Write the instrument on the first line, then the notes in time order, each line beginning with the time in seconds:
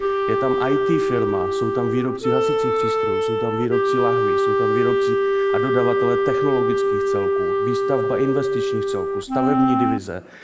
clarinet
0.00 G4
2.21 A4
3.68 G4
9.27 C4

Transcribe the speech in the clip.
Je tam IT firma, jsou tam výrobci hasicích přístrojů, jsou tam výrobci lahví, jsou tam výrobci a dodavatele technologických celků, výstavba investičních celků, stavební divize.